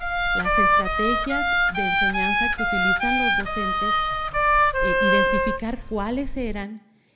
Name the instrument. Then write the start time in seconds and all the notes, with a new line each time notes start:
oboe
0.00 F5
0.44 D5
0.84 D#5
1.29 F5
1.74 G5
2.12 G#5
2.58 F5
3.00 G5
3.45 D#5
4.33 D5
4.73 C5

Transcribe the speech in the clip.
Las estrategias de enseñanza que utilizan los docentes, eh, identificar cuáles eran